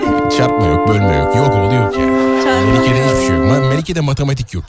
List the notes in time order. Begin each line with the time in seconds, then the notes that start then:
0.00 D4 F4 A4 F5
0.97 B3 D4 G4
1.92 C4 E5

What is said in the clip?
Çarpma yok bölme yok. Yok oldu yok yani. Melike'de hiçbir şey yok. Melike'de matematik yok.